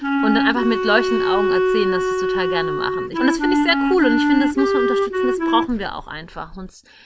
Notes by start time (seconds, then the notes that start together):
0.00 C#4
0.55 F#4
3.13 E4
3.38 D4
3.66 C#4
3.97 D4
4.54 G4
5.09 F#4
5.37 E4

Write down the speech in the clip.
und dann einfach mit leuchtenden Augen erzählen, dass sie es total gerne machen. Und das finde ich sehr cool und ich finde, das muss man unterstützen, das brauchen wir auch einfach, sonst